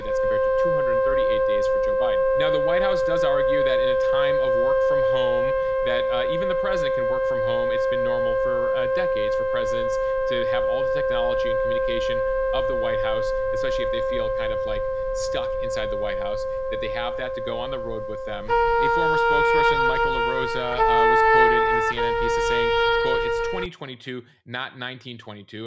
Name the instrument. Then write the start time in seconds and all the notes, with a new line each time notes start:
oboe
0.00 C5
18.48 A#4
20.77 A4
21.96 A#4